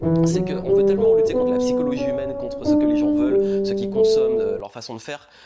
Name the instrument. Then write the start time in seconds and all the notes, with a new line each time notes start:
tuba
0.02 E3
0.32 F#3
0.67 G3
0.97 A3
1.32 B3
1.96 C#4
2.64 D4
3.28 G3
3.94 A3